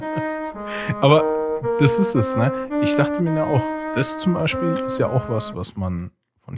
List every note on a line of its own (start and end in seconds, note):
0.00 0.54 D#4
0.54 1.06 G#3
1.06 1.60 D#3
1.62 2.14 A#3
2.14 2.68 C4
2.69 3.23 D4
3.24 4.46 D#4
4.50 5.00 C4
5.00 5.54 G#3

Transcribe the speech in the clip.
Aber das ist es, ne? Ich dachte mir ja auch, das zum Beispiel ist ja auch was, was man von